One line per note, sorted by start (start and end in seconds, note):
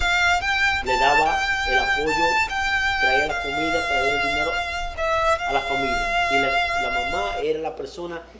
0.00 0.41 F5
0.41 0.82 G5
0.86 1.25 A5
1.25 2.06 G5
2.06 2.47 A5
2.49 3.29 G5
3.29 4.94 F5
4.97 5.38 E5
5.38 7.43 F5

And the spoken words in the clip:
Le daba el apoyo, traía la comida, traía el dinero a la familia. Y la, la mamá era la persona